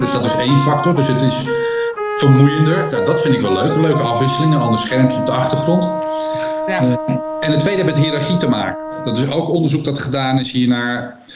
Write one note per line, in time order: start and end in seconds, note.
0.00 0.24 C#4
0.24 0.48 D#4
0.48 0.95 F4
0.95 1.44 D#4
1.45 1.94 A#4
1.96 2.93 G#4
2.93 3.41 A#4
3.43 3.68 F#4
3.68 3.92 G#4
3.92 4.88 F4
4.88 9.27 D#4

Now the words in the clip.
Dus dat is één factor, dus het is vermoeiender. Dat vind ik wel leuk, leuke afwisseling, een ander schermpje op de achtergrond. Ja. Eh, en het tweede heeft met hiërarchie te maken. Dat is ook onderzoek dat gedaan is hiernaar.